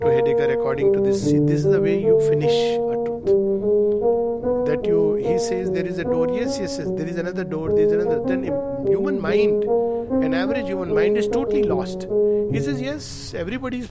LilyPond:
\new Staff \with { instrumentName = "tuba" } { \time 4/4 \tempo 4 = 149 ais2 g4 d4 | g4 a4 ais2 | g4 gis4 ais4 b4 | gis4 ais4 fis4 b4 |
cis'4 fis2 gis4 | ais8 c'8 cis'4 g4 gis4 | ais4 c'4 cis'4 gis4 | ais8 gis8 fis4 gis4 cis4 | }